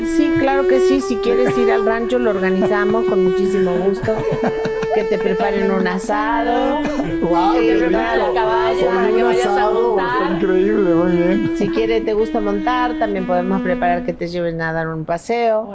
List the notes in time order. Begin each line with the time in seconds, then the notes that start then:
0.00 E4
0.48 F#4
0.99 G4
1.99 F#4
4.04 A4
6.09 D4
7.08 E4
8.09 F#4
10.12 E4
12.19 D#4
13.15 B3